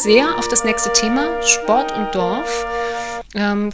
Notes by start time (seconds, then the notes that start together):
0.00 A#3 F4 D5 A#5
0.56 A#4 F5
1.61 D#4 D#5 G5
2.17 A#3 D5 F5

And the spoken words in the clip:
sehr auf das nächste Thema, Sport und Dorf. Ähm,